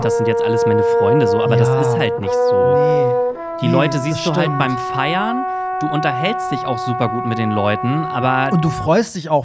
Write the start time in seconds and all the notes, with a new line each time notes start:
0.00 A#3
2.23 B3
3.34 E4
4.43 F#4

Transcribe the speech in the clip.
Das sind jetzt alles meine Freunde so, aber Ja. das ist halt nicht so. Nee. Die Nee, Leute siehst du halt beim Feiern, du unterhältst dich auch super gut mit den Leuten, aber Und du freust dich auch